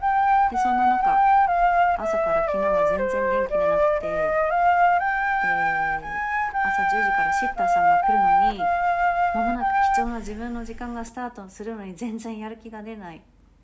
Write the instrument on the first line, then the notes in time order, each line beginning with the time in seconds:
flute
0.00 G5
0.51 F#5
1.01 G5
1.47 F5
2.00 E5
2.47 D5
2.97 C5
3.50 D5
4.01 D#5
4.50 F5
4.99 G5
6.01 G#5
6.53 G5
7.55 F5
8.02 G5
8.57 F5
9.58 G5